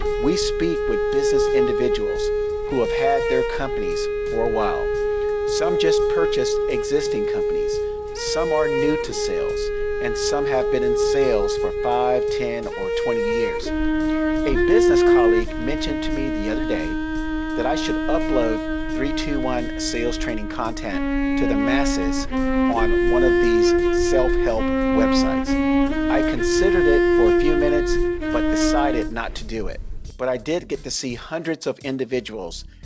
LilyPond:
\new Staff \with { instrumentName = "viola" } { \time 4/4 \tempo 4 = 66 gis'2. ais'4 | gis'1~ | gis'4 ais'4 gis'2~ | gis'2 ais'4 dis'4 |
f'4 dis'2.~ | dis'2. cis'4~ | cis'8 c'8 f'2 c'4 | cis'8 dis'8 f'2 dis'4 | }